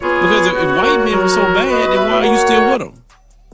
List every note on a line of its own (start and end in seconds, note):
0.00 0.80 B3
0.00 0.56 F4
0.00 0.54 G#4
0.00 1.65 C#5
0.54 1.09 F#4
0.54 2.76 F#4
0.80 1.08 A#3
1.11 1.66 F#3
1.11 1.65 A#4
1.65 2.21 B3
1.65 2.21 B4
1.65 1.95 D#5
1.95 2.21 E5
2.21 2.76 A#3
2.21 2.76 C#5
2.21 2.76 F#5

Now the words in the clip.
Because if white men were so bad, then why are you still with them?